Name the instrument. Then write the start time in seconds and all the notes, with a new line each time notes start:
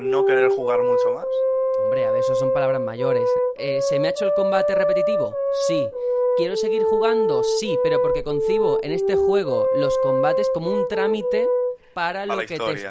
horn
0.00 G4
0.59 B4
1.20 C5
2.96 B4
3.56 C#5
4.15 D5
5.30 C#5
5.92 B4
6.49 A4
7.64 B4
8.26 A4
8.85 G4
9.43 C5
10.62 B4
10.90 A4
11.19 B4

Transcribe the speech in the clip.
no querer jugar mucho más? Hombre, a ver, eso son palabras mayores. Eh, ¿Se me ha hecho el combate repetitivo? Sí. ¿Quiero seguir jugando? Sí, pero porque concibo en este juego los combates como un trámite para, lo Para que te